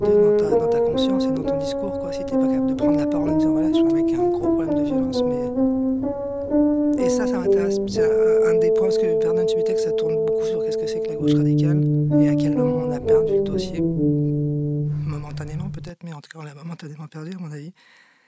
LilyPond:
\new Staff \with { instrumentName = "tuba" } { \time 4/4 \tempo 4 = 129 gis4 ais4 c'4 cis'4~ | cis'4 c'4 d'4 dis'4 | e'4 f'8 e'8 d'8 c'8 b4 | c'4 cis'4 d'4 b4 |
g4 a2.~ | a1 | d2 d'4 b4 | a8 g8 fis8 e8 d2 | }